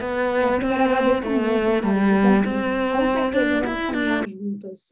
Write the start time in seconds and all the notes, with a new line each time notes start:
0.00 B3
0.61 C4
1.22 A3
1.83 G3
2.44 C4
3.33 D4
3.66 E4
3.93 D4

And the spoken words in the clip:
É, primeiro, agradeço muito, Monalisa, o convite. Com certeza vamos caminhar juntas.